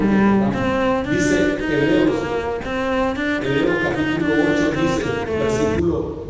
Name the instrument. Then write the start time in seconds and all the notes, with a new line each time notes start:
cello
0.00 G3
0.53 C4
1.04 D4
1.59 D#4
2.07 A#3
2.64 C4
3.16 D4
3.44 D#4
3.67 F4
3.94 D#4
4.20 D4
4.74 C4
5.01 A#3
5.26 A3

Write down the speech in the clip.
lo que querramos. Dice Hebreos, Hebreos capítulo 8, dice, versículo